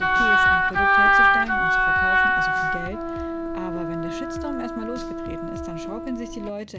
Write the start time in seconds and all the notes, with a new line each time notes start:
0.00 F#4
0.74 G4
1.47 F#4
2.90 E4